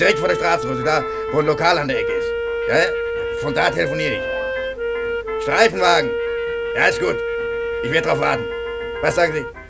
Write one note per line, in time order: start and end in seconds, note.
0.00 1.88 A4
1.90 3.80 A#4
3.80 4.75 C5
4.76 5.23 A#4
5.23 5.71 A4
5.72 9.53 A#4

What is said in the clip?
direkt vor der Straßenrose, da, wo ein Lokal an der Ecke ist. Ja, von da telefoniere ich. Streifenwagen. Ja, ist gut. Ich werde drauf warten. Was sagen Sie?